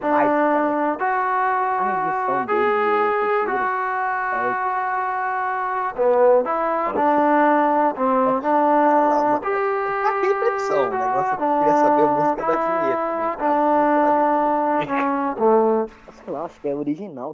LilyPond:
\new Staff \with { instrumentName = "trombone" } { \time 4/4 \tempo 4 = 121 d'2 fis'2~ | fis'4 gis'2 fis'4~ | fis'1 | b4 e'4 d'2 |
c'4 d'2 g'4~ | g'2 fis'4 d'4~ | d'4 e'2 d'4~ | d'2 cis'4 a4 | }